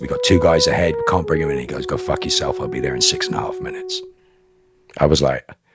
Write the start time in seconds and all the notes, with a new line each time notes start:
0.00 B4
0.80 A#4
1.21 G#4
1.67 F#4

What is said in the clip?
We got two guys ahead. We can't bring him in. He goes, Go fuck yourself. I'll be there in six and a half minutes. I was like,